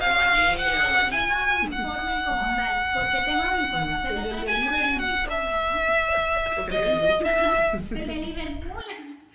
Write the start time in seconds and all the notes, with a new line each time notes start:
0.00 F5
0.58 F#5
1.11 G#5
1.71 F#5
4.47 G#5
4.99 F#5
5.30 E5
6.71 D#5
7.24 E5